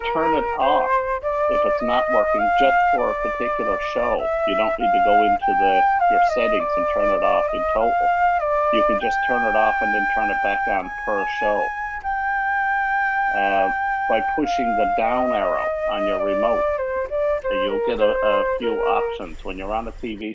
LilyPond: \new Staff \with { instrumentName = "flute" } { \time 4/4 \tempo 4 = 100 ais'4 c''4 d''4 dis''4 | f''4 d''2 e''4 | f''4 g''4 f''8 dis''8 d''4~ | d''8 dis''8 f''4 d''4 g''4~ |
g''2 gis''2 | g''1 | f''4 dis''2 d''4 | c''8 d''8 c''8 ais'8 c''4 ais'4 | }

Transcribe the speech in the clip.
turn it off if it's not working just for a particular show. You don't need to go into the your settings and turn it off in total you can just turn it off and then turn it back on per show uh, by pushing the down arrow on your remote. You'll get a, a, few options. When you're on a TV